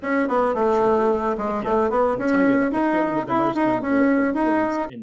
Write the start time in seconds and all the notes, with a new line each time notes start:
0.02 C#4
0.28 B3
0.54 A3
1.37 G#3
1.63 A3
1.90 B3
2.18 C#4
2.71 D#4
3.28 E4
3.54 D#4
3.81 C#4
4.33 D#4